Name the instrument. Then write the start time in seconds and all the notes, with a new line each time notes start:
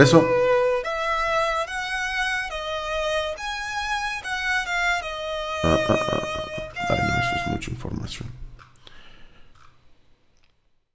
violin
0.00 B4
0.83 E5
1.66 F#5
2.50 D#5
3.37 G#5
4.24 F#5
4.66 F5
5.01 D#5
6.75 F5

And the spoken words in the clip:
eso. Ah, ah, ah, Ay, no, eso es mucha información.